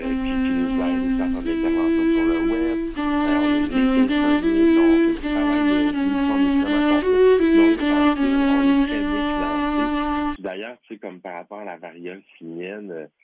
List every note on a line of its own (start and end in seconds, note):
0.00 1.45 C4
1.45 2.94 E4
2.96 3.70 D4
3.70 4.07 C4
4.08 4.42 D4
4.42 5.16 E4
5.23 5.93 D4
5.93 6.65 C#4
6.65 7.02 D4
7.02 7.39 F#4
7.39 7.76 E4
7.80 8.15 D4
8.15 8.87 C#4
8.87 10.35 D4